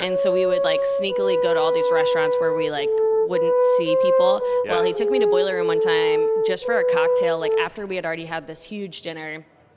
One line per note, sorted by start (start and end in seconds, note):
0.00 1.08 C#5
1.08 2.73 B4
2.74 3.30 A4
3.30 3.85 B4
3.85 4.38 C5
4.38 4.66 B4
4.68 4.93 A4
4.93 5.48 G#4
5.48 6.59 A4
6.62 7.40 B4
7.40 7.68 A4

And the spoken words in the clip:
And so we would like sneakily go to all these restaurants where we like wouldn't see people. Yeah. Well, he took me to Boiler Room one time just for a cocktail, like after we had already had this huge dinner.